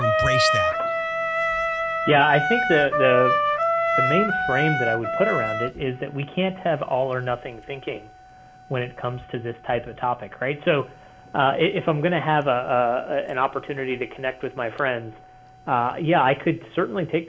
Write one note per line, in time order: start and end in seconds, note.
0.00 0.71 D#5
0.72 2.15 E5
2.18 2.89 F#5
2.91 3.57 D5
3.57 4.28 E5
4.28 4.99 F#5
5.03 5.71 E5
5.71 16.25 F#5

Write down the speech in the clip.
embrace that? Yeah, I think the the the main frame that I would put around it is that we can't have all or nothing thinking when it comes to this type of topic, right? So uh, if I'm going to have a, a, an opportunity to connect with my friends, uh, yeah, I could certainly take